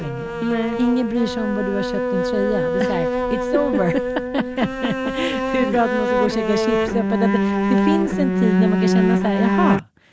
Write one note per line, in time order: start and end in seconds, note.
0.00 1.15 A#3
1.15 4.57 B3
4.57 5.73 C4
5.76 6.30 B3
6.30 6.88 A3
6.90 8.06 G3
8.11 9.22 F#3
9.22 9.79 G3